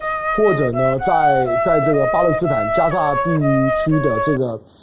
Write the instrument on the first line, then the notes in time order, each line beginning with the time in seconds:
flute
0.00 D#5
0.73 E5
0.98 F#5
1.45 E5
1.92 D#5
2.43 E5
2.90 C#5
3.40 D#5
3.90 C#5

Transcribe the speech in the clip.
或者呢在在这个巴勒斯坦加萨地区的这个